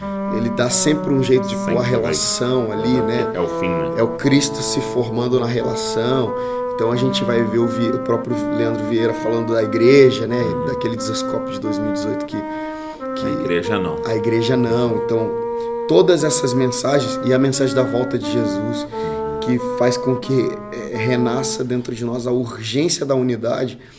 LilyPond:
\new Staff \with { instrumentName = "bassoon" } { \time 4/4 \tempo 4 = 89 g4 fis4 g4 gis4 | a4 e4~ e16 a,4.~ a,16~ | a,16 a4 b4 g4 c'8.~ | c'16 d'4 dis'4 c'4 b8.~ |
b16 c'4 d'4 dis'4 c'8.~ | c'16 ais2.~ ais8. | b4 c'4 cis'4 d'4 | a4 b4 gis4 a4 | }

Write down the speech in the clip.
Ele dá sempre um jeito de pôr a Sempre vai. relação ali, Uhum, né? É o fim, né? É o Cristo se formando na relação. Então a gente vai ver o, o próprio Leandro Vieira falando da igreja, né? Daquele desascope de 2018 que, que A igreja não. a igreja não. Então, todas essas mensagens e a mensagem da volta de Jesus, que faz com que eh, renasça dentro de nós a urgência da unidade,